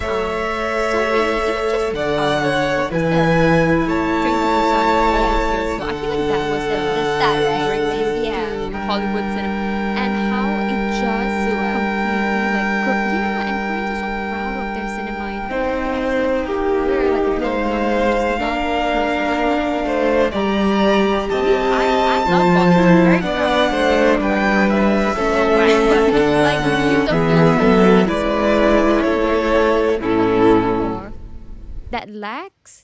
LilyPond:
<<
  \new Staff \with { instrumentName = "violin" } { \time 4/4 \tempo 4 = 62 e''2 fis''4 gis''4 | a''2 fis''2~ | fis''4 g''2.~ | g''1~ |
g''2 f''2~ | f''4 ais''4 a''2 | fis''4 g''8 e''4. fis''4 | e''4 d''4 cis''4 a'4 | }
  \new Staff \with { instrumentName = "violin" } { \time 4/4 cis''2 d''8 cis''8 b'4 | cis''2 a'2~ | a'4 ais'2.~ | ais'1 |
c''4 g'4 c''4 ais'4~ | ais'8 c''8 d''4 dis''4 c''4 | d''8 c''8 b'4 a'2 | gis'8 a'8 b'4 a'4 e'4 | }
  \new Staff \with { instrumentName = "viola" } { \time 4/4 a'2. e'4~ | e'2 d'2~ | d'1~ | d'1 |
dis'2. d'4~ | d'4 g'2 f'8 e'8 | d'2 cis'4 d'8 cis'8 | b4 e'2 cis'4 | }
  \new Staff \with { instrumentName = "cello" } { \time 4/4 a2 d4 e4 | a2 d2~ | d4 g2.~ | g1 |
c'4 ais4 gis4 ais4~ | ais8 a8 g4 c'4 f4 | b8 a8 g4 a4 d4 | e8 fis8 gis4 a4 a,4 | }
>>